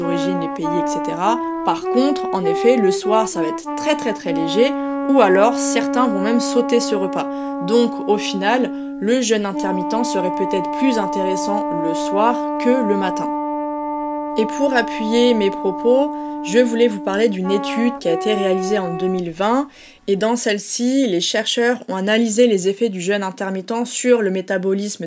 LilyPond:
\new Staff \with { instrumentName = "saxophone" } { \time 4/4 \tempo 4 = 100 cis'4 d'4 e'4 fis'4 | g'4 fis'8 e'8 d'4 cis'4~ | cis'1~ | cis'2.~ cis'8. d'16~ |
d'1~ | d'1~ | d'1~ | d'4 cis'4 fis'2 | }